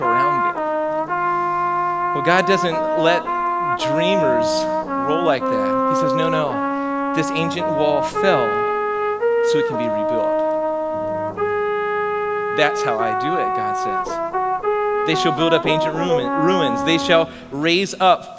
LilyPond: \new Staff \with { instrumentName = "trombone" } { \time 4/4 \tempo 4 = 111 f'4 dis'4 f'2~ | f'4 dis'4 f'4 dis'4~ | dis'4 cis'4 c'2 | cis'2 dis'4 gis'4~ |
gis'4 ais'4 dis'2~ | dis'4 gis'2. | fis'2 e'8 fis'8 gis'4 | fis'8 e'8 dis'8 cis'16 b16 cis'2 | }